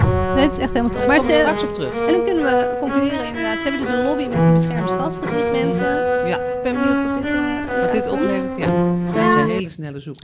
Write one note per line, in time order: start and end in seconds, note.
0.00 0.94 F#3
0.94 1.18 B3
1.23 1.46 A#3
1.46 1.92 G#3
1.92 2.39 A#3
2.39 2.87 B3
2.88 3.09 C#4
3.09 3.33 D#4
3.34 3.82 E4
3.84 4.32 B3
4.34 4.78 E3
4.78 5.26 F#3
5.29 5.77 A#3
5.77 6.73 B3
6.74 7.22 C#4
7.22 7.67 D4
7.67 8.14 B3
8.14 8.62 C4
8.64 9.12 F3
9.13 9.60 A3